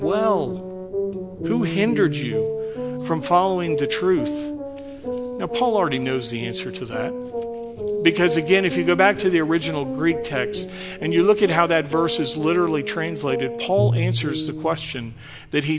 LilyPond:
\new Staff \with { instrumentName = "tuba" } { \time 4/4 \tempo 4 = 131 g4 fis4 g8 fis8 e4 | d4 a4 b4 cis'4 | a4 d'4 cis'4 b4 | ais2 fis4 b4 |
ais4 gis4 ais4 c'4 | gis4 cis'8 c'8 ais8 gis8 fis4 | gis4 cis'4 ais4 gis4~ | gis4 ais4 ais,4 dis4 | }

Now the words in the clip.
well. Who hindered you from following the truth? Now, Paul already knows the answer to that. Because again, if you go back to the original Greek text and you look at how that verse is literally translated, Paul answers the question that he